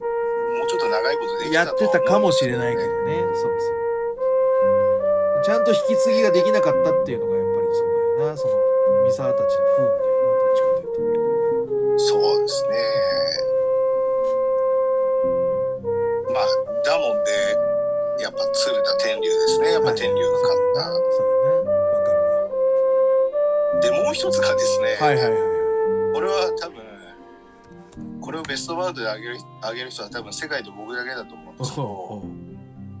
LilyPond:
\new Staff \with { instrumentName = "horn" } { \time 4/4 \tempo 4 = 72 ais'2 c''4 ais'4~ | ais'4 c''4 d''4 c''4~ | c''8 ais'4. c''4 cis''4 | c''4 ais'4 gis'4 cis''4 |
c''2. ais'8 c''8 | d''2 cis''4 a'4 | b'4 c''4 d''4 c''4 | d''4 c''4 a'2 | }